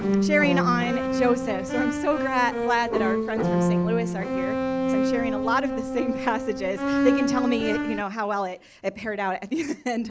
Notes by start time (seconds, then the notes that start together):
0.00 G3
0.41 F3
0.85 C4
1.69 D4
2.10 C4
2.50 A#3
2.95 A3
3.41 F3
4.23 C4
6.75 C#4
7.60 D4